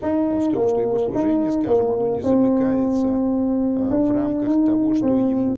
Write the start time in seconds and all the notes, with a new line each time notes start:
0.02 D#4
0.55 A#3
1.14 D#4
1.66 A#3
2.23 C4
3.90 D4
4.45 D#4
5.02 C4